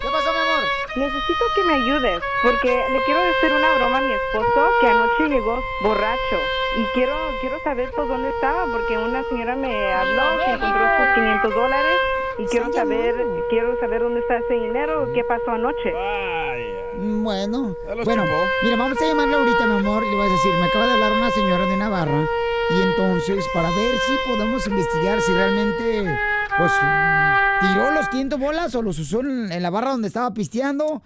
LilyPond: \new Staff \with { instrumentName = "oboe" } { \time 4/4 \tempo 4 = 68 cis''4 dis''4. cis''8 c''4~ | c''4 ais'4 c''2~ | c''4 ais'2 c''4 | g'4 c''4 ais'2~ |
ais'1~ | ais'8 c''4 ais'4 c''4.~ | c''4 ais'4. c''4. | ais'4. gis'8 g'2 | }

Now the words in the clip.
¿Qué pasó, mi amor? Necesito que me ayudes porque le quiero hacer una broma a mi esposo que anoche llegó borracho y quiero quiero saber pues dónde estaba porque una señora me habló que encontró sus 500 dólares y quiero saber quiero saber dónde está ese dinero qué pasó anoche. Vaya. Mm, Bueno, bueno, chupó. mira, vamos a llamarla ahorita, mi amor, y le vas a decir, me acaba de hablar una señora de Navarra, y entonces, para ver si podemos investigar si realmente, pues tiró los 500 bolas o los usó en, en la barra donde estaba pisteando.